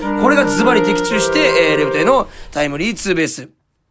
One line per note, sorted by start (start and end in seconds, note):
0.00 0.55 G3
0.00 1.08 D4
0.00 2.14 A#4
0.00 1.09 A#4
0.57 1.08 F3
1.08 2.15 E3
1.08 2.19 G4
1.08 2.16 C5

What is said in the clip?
これがズバリ的中して、えー、レフトへのタイムリーツーベース。